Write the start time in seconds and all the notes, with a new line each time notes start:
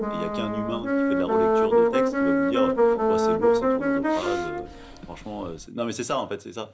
0.00 G#3
0.82 C#4
1.27 A3
1.69 A#3
1.91 C4
2.11 C#4
2.53 C4
2.76 A#3
2.96 A3
3.41 A#3
3.60 C4
3.79 C#4
4.03 D#4
4.22 F4